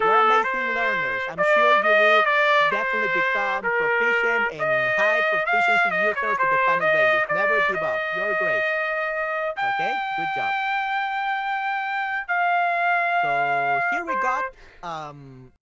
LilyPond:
\new Staff \with { instrumentName = "trumpet" } { \time 4/4 \tempo 4 = 132 a'4 c''2 d''4 | dis''4 d''4 c''2 | ais'2 dis''2 | f''4 dis''8 cis''8 c''4 dis''4 |
d''4 dis''2.~ | dis''4 g''2.~ | g''2. f''4~ | f''2. c''4 | }